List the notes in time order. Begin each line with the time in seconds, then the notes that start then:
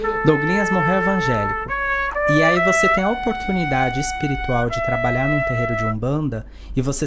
0.02 A4
1.68 C#5
2.14 D5
2.56 E5
2.97 F#5
4.69 E5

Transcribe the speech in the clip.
Douglinhas morreu evangélico. E aí você tem a oportunidade espiritual de trabalhar num terreiro de Umbanda e você